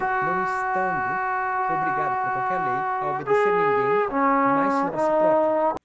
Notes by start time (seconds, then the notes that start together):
0.00 F#4
3.26 G#4
4.10 C#4
4.93 D#4